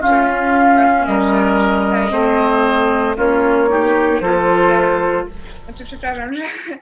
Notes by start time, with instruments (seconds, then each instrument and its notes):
0.00 clarinet C#4, bassoon C#4, oboe F4, flute F5
1.05 bassoon G3, oboe A#4, flute D#5
2.09 bassoon A3, clarinet C4, oboe C5
3.16 bassoon A#3, clarinet C#4, oboe F4, flute C#5
3.68 clarinet D#4, oboe G4
4.20 bassoon F3, clarinet F4, oboe A4, flute C5